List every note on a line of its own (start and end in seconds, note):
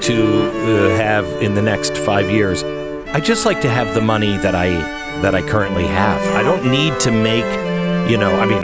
0.00 0.50 D3
0.00 0.53 F4
0.00 5.59 A4
0.00 0.51 D5
0.50 1.01 A3
0.50 1.03 E4
0.50 1.02 C#5
1.01 3.05 D3
1.01 3.06 F#4
1.01 3.05 D5
3.05 4.06 A3
3.05 4.08 C#4
3.05 4.06 E5
4.06 5.08 D4
4.06 6.10 D4
4.06 5.59 F#5
5.10 5.60 D3
5.59 6.61 G3
5.59 6.61 B4
5.59 6.61 D5
6.10 7.11 G4
6.61 6.87 C4
6.61 8.13 C5
6.61 7.64 E5
6.88 7.12 B3
7.11 7.38 A3
7.11 8.12 A4
7.41 7.61 G3
7.61 8.11 F3
7.61 8.61 D5
8.15 8.61 G3
8.15 8.61 G4
8.15 8.61 B4